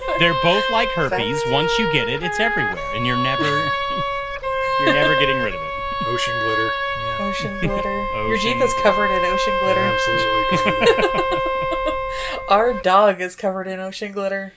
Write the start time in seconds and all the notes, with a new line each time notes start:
0.00 C5
1.11 A#4
2.21 G#4
2.75 C#5
4.42 C5
5.49 C#5
7.68 C5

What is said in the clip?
they're both like herpes. Fact. Once you get it, it's everywhere, and you're never you're never getting rid of it. ocean glitter. Yeah, Ocean glitter. Your Jeep is covered in ocean glitter. absolutely. Covered. Our dog is covered in ocean glitter.